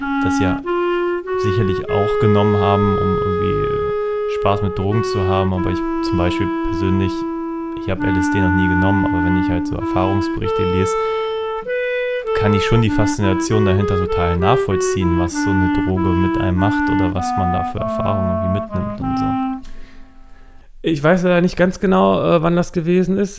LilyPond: \new Staff \with { instrumentName = "clarinet" } { \time 4/4 \tempo 4 = 98 cis'4 f'4 fis'4 gis'4~ | gis'1 | fis'4 e'2.~ | e'4 d'2. |
e'4 a'2 b'4 | a'4 d'8 e'8 fis'8 gis'8 a'8 g'8 | fis'8 e'8 d'4 e'4 d'4 | b4 a4. gis8 c'4 | }